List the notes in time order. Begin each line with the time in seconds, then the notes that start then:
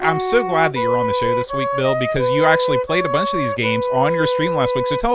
0.00 F#4
0.74 B4
1.46 C#5
1.82 D#5
2.17 B4
2.86 C#5
3.61 B4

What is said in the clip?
i'm so glad that you're on the show this week bill because you actually played a bunch of these games on your stream last week. So tell